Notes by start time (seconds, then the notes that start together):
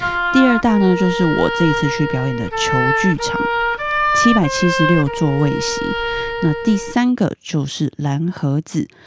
0.00 F4
0.65 A#4
2.51 A4
3.18 A#4
3.78 D5
4.42 C5
5.06 A#4